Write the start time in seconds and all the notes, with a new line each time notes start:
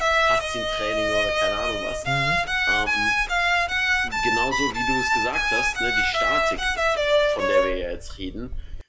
0.00 E5
0.40 D#5
2.04 F5
2.46 F#5
2.86 G#5
3.29 F5
3.68 F#5
4.11 A5
4.51 B5
4.74 A5
5.32 G#5
5.75 F#5
6.13 E5
6.57 F#5
6.76 E5
6.96 D5
7.39 C#5